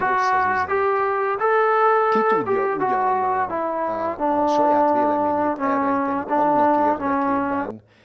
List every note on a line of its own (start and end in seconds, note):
0.00 0.68 F#4
0.68 1.38 G4
1.39 2.44 A4
2.46 2.79 G4
2.79 3.49 F#4
3.49 4.18 E4
4.18 5.57 D4
5.57 6.27 C#4
6.29 6.99 D4
6.99 7.68 C#4